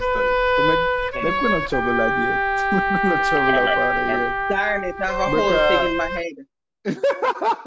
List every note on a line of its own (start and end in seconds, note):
0.00 1.12 B4
1.12 1.68 C#5
1.71 5.07 G4
5.07 6.19 C5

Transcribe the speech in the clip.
study. To make make Hmm. we not trouble that yet. make we not trouble All up right, out of all right. yet. Darn it, I have a whole thing in my head.